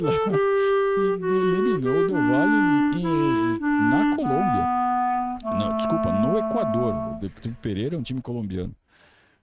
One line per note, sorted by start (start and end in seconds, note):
0.00 0.30 A4
0.30 1.18 G4
1.18 1.78 F#4
1.82 2.09 G4
2.09 2.99 D4
3.00 3.58 E4
3.58 4.18 D4
4.19 5.39 B3
5.41 7.21 A3